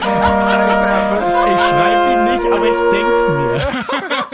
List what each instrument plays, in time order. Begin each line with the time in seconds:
0.00 bassoon G3, clarinet A#3, oboe A#4, flute D#5
1.19 bassoon G#3, clarinet F4, oboe C5, flute F5
2.37 bassoon A#3, oboe A#4, flute C#5